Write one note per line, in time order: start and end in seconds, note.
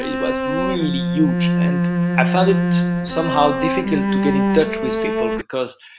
0.00 0.77 C4
0.78 3.09 F3
3.09 3.84 C4
3.84 4.60 G3
4.63 5.40 A3